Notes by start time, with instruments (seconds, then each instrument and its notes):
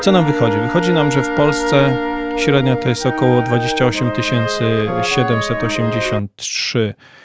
0.00 bassoon A#3, clarinet D4, oboe A#4, flute F5
2.99 clarinet D#4, bassoon D#4, flute G5
3.48 bassoon D#3
3.92 bassoon G#3, oboe C5, flute D#5
4.40 clarinet G#4
4.84 bassoon F3, oboe C#5, flute F5
5.08 bassoon C#3, flute F#5
5.29 bassoon G#3, flute D#5
5.55 clarinet D#4
5.73 bassoon G#2, clarinet G#4, oboe C5
6.00 clarinet F#4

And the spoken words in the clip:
co nam wychodzi? Wychodzi nam, że w Polsce Średnia to jest około 28 783